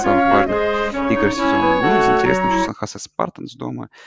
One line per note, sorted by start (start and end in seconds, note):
0.00 0.47 C#4
0.00 0.22 F4
0.00 0.47 C#5
0.00 0.45 F5
0.26 0.47 F#4
0.45 0.93 G#3
0.45 0.89 G#4
0.45 0.92 C5
0.45 0.90 D#5
0.89 1.36 C#3
0.89 1.11 C#4
0.89 1.36 C#5
0.89 2.69 C#5
1.12 1.34 D#4
1.35 1.59 C#4
1.35 1.79 E4
1.35 1.80 G#5
1.59 1.81 B3
1.79 2.23 A3
1.79 2.45 F#4
1.79 2.23 F#5
2.23 2.67 F#3
2.23 2.67 A#5
2.46 2.68 E4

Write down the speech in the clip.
самых важных игр сезона. Ну, из интересного еще Сан-Хосе Спартанс дома,